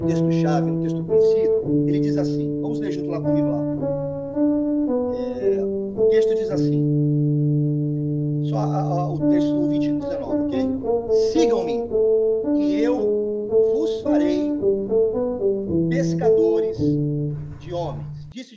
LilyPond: \new Staff \with { instrumentName = "tuba" } { \time 4/4 \tempo 4 = 111 e2 a4 d4~ | d2 d'4 cis'4 | d'4 b4 g4 a4 | d1~ |
d4 d'4. cis'8 d'8 c'8 | ais8 a8 ais4 a4 d'4 | gis4 a4 d'4 g8 a8 | b8 g8 e4 a4 d4 | }